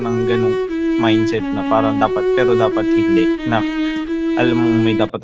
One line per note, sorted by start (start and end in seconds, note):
0.00 0.67 F#4
0.68 1.35 E4
1.38 2.06 C#4
2.06 2.71 F#4
2.71 3.38 E4
3.38 4.05 D#4
4.07 5.08 E4